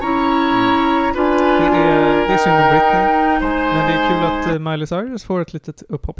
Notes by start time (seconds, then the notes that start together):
0.00 C#4 E4 C#5 A#5
1.14 D4 F4 B4 G#5
1.72 A#4
2.27 D#4 G5
3.40 G#3 C5 G#5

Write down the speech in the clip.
Mm. Det är, det är synd om Britney. Men det är kul att eh, Miley Cyrus får ett litet upphopp.